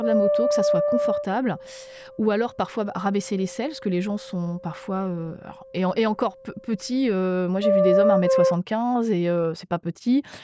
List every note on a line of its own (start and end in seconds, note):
0.00 1.28 D5
1.28 7.55 C5
7.61 8.22 D5
8.22 8.54 C5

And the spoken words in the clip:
de la moto, que ça soit confortable, ou alors parfois rabaisser les selles, parce que les gens sont parfois euh, et, en- et encore pe- petits. moi, j'ai vu des hommes à 1m75 et c'est pas petit,